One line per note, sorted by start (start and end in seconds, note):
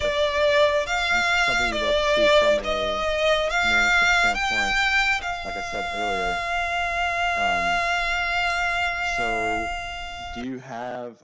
0.00 0.86 D5
0.86 1.72 F5
1.72 2.59 D5
2.63 3.50 D#5
3.50 4.34 F5
4.34 5.21 G5
5.21 10.43 F5